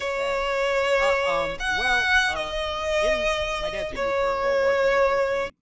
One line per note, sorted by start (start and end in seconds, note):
0.00 1.58 C#5
1.59 2.35 F#5
2.35 3.93 D#5
3.95 5.50 C#5